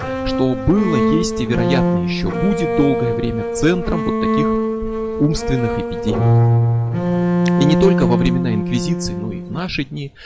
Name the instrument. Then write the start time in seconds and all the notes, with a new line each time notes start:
double bass
0.00 C4
0.76 A3
1.52 F3
2.31 A#3
3.85 A3
5.38 A#3
6.16 A#2
6.93 F3